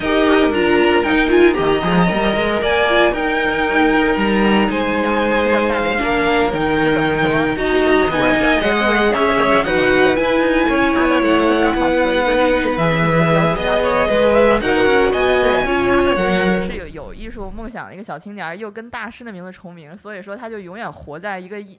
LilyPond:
<<
  \new Staff \with { instrumentName = "violin" } { \time 4/4 \tempo 4 = 115 dis''4 ais''4 g''8 gis''8 ais''4~ | ais''4 gis''4 g''2 | ais''4 gis''2 f''4~ | f''8 g''2 ais''4 gis''8~ |
gis''8 fis''4 e''4 fis''4 gis''8~ | gis''4. fis''2~ fis''8~ | fis''8 e''4. dis''4. e''8 | fis''4 gis''2 fis''4 | }
  \new Staff \with { instrumentName = "violin" } { \time 4/4 ais'2. dis''4~ | dis''4 d''4 ais'2~ | ais'4 c''2~ c''8 ais'8~ | ais'2~ ais'8 dis''4.~ |
dis''4. cis''4 b'4.~ | b'8 cis''2 b'4.~ | b'2 dis''8 cis''8 b'4 | ais'4 dis''4 cis''2 | }
  \new Staff \with { instrumentName = "viola" } { \time 4/4 g'4 f'4 dis'8 f'8 g'8 gis'8 | ais'4. f'8 dis'2~ | dis'2.~ dis'8 d'8~ | d'8 dis'2 fis'4 dis'8~ |
dis'8 gis'2 fis'4 e'8~ | e'2.~ e'8 dis'8~ | dis'8 gis'2.~ gis'8 | fis'2 f'4 ais'4 | }
  \new Staff \with { instrumentName = "cello" } { \time 4/4 dis'4 d'4 dis'4 dis8 f8 | g8 gis8 ais4 dis'2 | g4 gis2~ gis8 ais8~ | ais8 dis2 dis'4 b8 |
ais8 gis4 cis'4 dis'4 e'8 | dis'8 cis'8 b8 a4 b4.~ | b8 e4. b4 gis4 | dis'8 cis'8 b4 cis'4 fis4 | }
>>